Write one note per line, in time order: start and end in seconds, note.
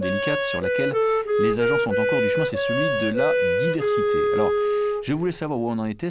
0.00 0.62 C#5
0.62 0.92 B4
0.92 1.24 A4
1.24 1.56 G#4
1.56 1.88 A#4
1.88 2.51 B4
2.53 3.14 C#5
3.14 3.77 B4
3.78 5.04 G#4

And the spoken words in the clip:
délicate sur laquelle les agents sont encore du chemin, c'est celui de la diversité. Alors je voulais savoir où on en était,